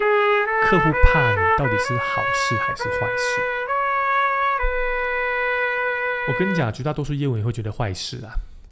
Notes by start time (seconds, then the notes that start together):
0.00 G#4
0.46 A4
0.92 B4
1.36 A4
1.63 B4
1.84 C#5
2.79 B4
3.67 C#5
4.58 B4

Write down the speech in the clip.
客户怕你到底是好事还是坏事？我跟你讲，绝大多数业务员会觉得坏事啊，